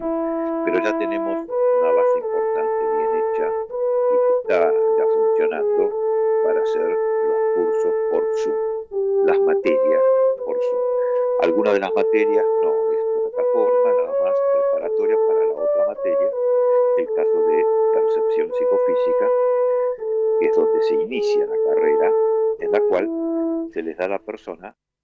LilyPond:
\new Staff \with { instrumentName = "horn" } { \time 4/4 \tempo 4 = 81 e'2 b'4 a'4~ | a'4 b'4 a'4. gis'8 | a'1 | g'4 c''4 b'2 |
a'2 b'4 cis''4 | a'4 d''8 cis''8 b'4 a'4~ | a'4 b'2 a'4~ | a'8 gis'8 a'4. gis'8 e'4 | }